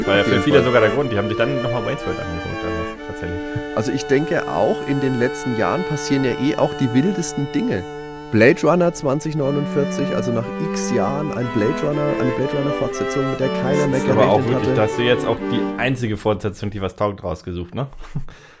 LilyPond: <<
  \new Staff \with { instrumentName = "violin" } { \time 4/4 \tempo 4 = 121 f''4 e''4 d''2 | g''2 fis''2~ | fis''1~ | fis''1~ |
fis''2. d''4~ | d''4 b'2 e''4 | c''4 d''4 e''4 d''8 c''8 | ais'4 a'2 g'4 | }
  \new Staff \with { instrumentName = "violin" } { \time 4/4 d''4 cis''4 d''2~ | d''4 cis''4 a'2~ | a'1~ | a'1~ |
a'1~ | a'4 g'2 b'4 | a'4. g'4. a'4~ | a'8 g'4. fis'4 d'4 | }
  \new Staff \with { instrumentName = "viola" } { \time 4/4 a'4. g'8 f'2 | e'8 d'8 e'4 d'2~ | d'1~ | d'1~ |
d'1~ | d'2. b4 | e'4 d'4 c'4 a4 | d'4 dis'4 d'8 c'8 ais4 | }
  \new Staff \with { instrumentName = "cello" } { \time 4/4 d'4 a4 ais2~ | ais4 a4 d'2 | d1~ | d1~ |
d2. fis4~ | fis4 g2 gis4 | a4 b4 c'4 fis4 | g4 c4 d4 g4 | }
>>